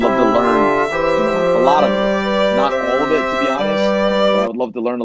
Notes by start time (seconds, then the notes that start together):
0.00 C3 E4 G4 E5
0.43 D3 F4
0.90 E3 G4 C5
1.32 F3
1.76 G3 D5
2.23 B4
2.68 C4 C5 E5
3.57 G3 B4 D5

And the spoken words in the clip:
love to learn. You know, a lot of it not all of it to be honest um, but i would love to learn a